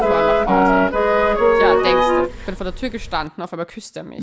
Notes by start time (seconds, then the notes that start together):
0.00 G#3 G#4 B4 E5
0.45 F#3 C#4 A#4 F#5
0.67 E5
0.91 G#3 G#4 B4 D#5
1.35 A#3 C#5
1.57 F#4
1.77 B3 D#5 G#5
2.05 F4